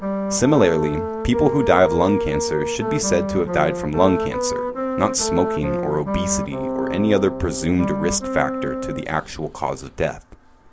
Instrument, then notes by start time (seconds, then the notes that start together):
bassoon
0.00 G3
0.42 A3
1.32 A#3
2.78 A3
3.01 G3
3.45 F3
3.92 A3
4.30 B3
4.74 C4
5.18 A3
5.60 F3
6.05 G3
6.50 C3
7.76 G3
8.19 C4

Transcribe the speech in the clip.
Similarly, people who die of lung cancer should be said to have died from lung cancer, not smoking or obesity or any other presumed risk factor to the actual cause of death.